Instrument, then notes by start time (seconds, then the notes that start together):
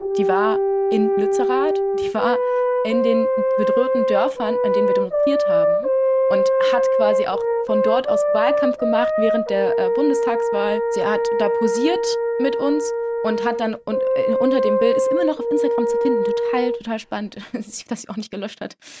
horn
0.00 G4
2.17 B4
2.88 C5
4.35 B4
5.10 D5
5.83 C5
7.31 A#4
7.67 C5
8.04 D5
8.78 D#5
9.46 A#4
13.90 C5
15.37 A#4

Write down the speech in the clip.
Die war in Lützerath, die war in den bedrohten Dörfern, an denen wir demonstriert haben und hat quasi auch von dort aus Wahlkampf gemacht während der äh, Bundestagswahl. Sie hat da posiert mit uns und hat dann und äh, unter dem Bild ist immer noch auf Instagram zu finden, total, total spannend, dass sie auch nicht gelöscht hat,